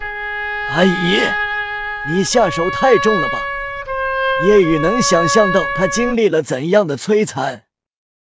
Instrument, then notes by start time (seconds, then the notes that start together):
oboe
0.00 G#4
2.31 C#5
3.86 C5
4.61 C#5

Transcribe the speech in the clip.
阿姨，你下手太重了吧？叶雨能想象到他经历了怎样的摧残。